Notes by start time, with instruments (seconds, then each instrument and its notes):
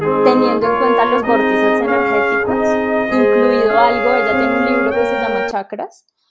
0.00 tuba G#3, trombone C4, horn D#4, trumpet G#4
0.61 tuba A#3, trombone F4, horn A#4, trumpet C#5
1.22 tuba C4, trombone D#4, horn G#4, trumpet D#5
1.82 trombone C#4, tuba C#4, trumpet F5
2.46 tuba C4, trombone D#4, trumpet D#5
3.08 tuba G#3, trombone G#4, horn C5
3.68 tuba C#4, horn C#5, trumpet F5
4.31 tuba C4
4.90 tuba A#3, trombone A#4, trumpet G5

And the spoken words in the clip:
teniendo en cuenta los vórtices energéticos incluido algo, ella tiene un libro que se llama Chakras,